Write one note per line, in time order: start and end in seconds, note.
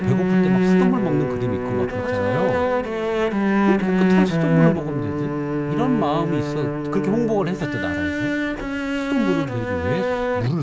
0.00 0.93 F#3
0.93 1.88 B2
1.90 2.84 B3
2.84 3.31 A3
3.31 3.79 G3
3.81 4.29 F#3
4.29 4.75 E3
4.75 7.59 D3
7.59 8.55 D4
8.60 9.48 C#4
9.48 10.43 B3